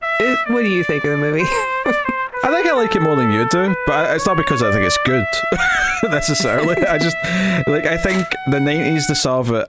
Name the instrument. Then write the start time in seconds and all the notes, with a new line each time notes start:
trumpet
0.01 E5
0.45 D5
1.38 C5
1.84 D5
2.05 C5
2.33 B4
2.76 A4
3.67 B4
4.17 C#5
4.61 D5
5.07 E5
5.53 F#5
5.99 E5
8.30 F#5